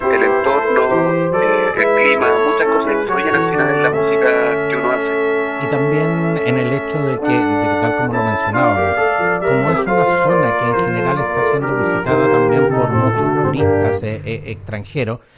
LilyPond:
<<
  \new Staff \with { instrumentName = "trumpet" } { \time 4/4 \tempo 4 = 137 c''2. d''4 | e''4 cis''4 a'8 b'8 cis''4 | d''4 e''2.~ | e''1~ |
e''8 fis''2 a''4 f''8~ | f''4. e''4 f''4 d''8~ | d''8 c''4 d''4 ais'4 c''8~ | c''8 ais'8 a'2 g'4 | }
  \new Staff \with { instrumentName = "horn" } { \time 4/4 g'4 a'8 b'8 c''2 | b'4 a'4 e'4 a'4~ | a'1~ | a'1~ |
a'2.~ a'8 d''8~ | d''2 c''16 ais'16 c''4. | ais'4 a'8 ais'4 d'4 g'8~ | g'4. fis'16 e'16 fis'4 d'4 | }
  \new Staff \with { instrumentName = "trombone" } { \time 4/4 e'2 g'4 a'4 | e'2 cis'4 fis'4~ | fis'4 cis'2.~ | cis'1~ |
cis'8 d'2 e'4 f'8 | g'8 a'4 ais'8 a'16 g'16 f'4.~ | f'2~ f'8 g'4 ais8~ | ais4 dis'8 c'8 a8 d'16 c'16 ais4 | }
  \new Staff \with { instrumentName = "tuba" } { \time 4/4 c'8 b8 a4 e4 fis4 | gis4 a4. gis8 fis8 e8 | d4 a2.~ | a1~ |
a8 d'2 cis'4 d'8 | ais8 a8 f8 g8 c'8 a8 f8 ais8~ | ais8 f4 ais8 a8 g8 f8 dis8~ | dis8 d8 c8 a,8 d4 g,4 | }
>>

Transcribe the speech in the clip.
el entorno, eh, el clima, muchas cosas influyen al final en la música que uno hace. Y también en el hecho de que, de que tal como lo mencionábamos, como es una zona que en general está siendo visitada también por muchos turistas eh, extranjeros,